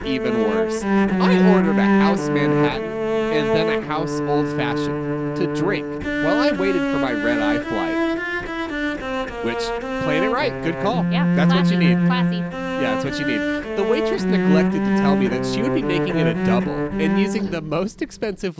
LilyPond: \new Staff \with { instrumentName = "cello" } { \time 4/4 \tempo 4 = 110 a4. g8 fis4 g4 | d4 a2 d4~ | d2. d'4 | cis'4 d'4 e'4 f'8 e'8 |
d'8 c'8 ais4 c'4 c4 | f2. c'4 | d'4 a4 fis4 g4 | c4 d8 e8 fis8 d8 g4 | }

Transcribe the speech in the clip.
even worse. I ordered a house Manhattan and then a house old fashioned to drink while I waited for my red eye flight. Which, playing it right, good call. Yeah. That's what you need. Classy. Yeah, that's what you need. The waitress neglected to tell me that she would be making it a double and using the most expensive